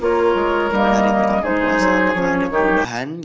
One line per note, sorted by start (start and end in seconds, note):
0.00 0.34 A#3
0.00 0.71 F4
0.00 1.41 A#4
0.00 0.73 C#5
0.34 0.70 G#3
0.71 1.42 G3
0.71 1.43 A#3
0.71 1.44 D#5
1.41 1.79 G#3
1.41 2.14 D#4
1.41 2.48 G#4
1.41 2.13 C5
1.79 2.14 F#3
2.13 2.49 F3
2.13 2.50 C#4
2.13 2.85 C#5
2.49 2.85 D#3
2.49 2.85 D#4
2.49 2.85 G4